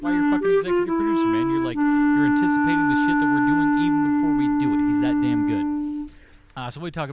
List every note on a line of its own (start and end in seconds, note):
0.00 0.41 D4
0.41 0.62 G4
0.65 0.85 F4
0.85 1.72 E4
1.73 6.08 D4